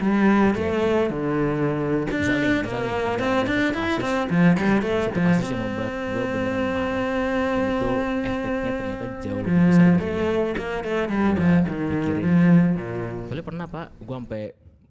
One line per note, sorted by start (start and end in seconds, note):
0.00 0.55 G3
0.55 1.09 A3
1.09 2.07 D3
2.10 2.64 D4
2.64 3.19 A#3
3.19 3.46 C4
3.46 3.73 D4
3.73 4.01 E4
4.01 4.28 C4
4.30 4.57 F3
4.57 4.82 G3
4.82 5.09 A3
5.14 5.41 F3
5.41 9.44 C4
9.45 9.99 F3
9.99 10.55 A3
10.57 10.84 A#3
10.84 11.08 A3
11.08 11.36 G3
11.38 11.66 F3
11.67 12.22 D#3
12.22 12.76 F3
12.76 13.31 A#2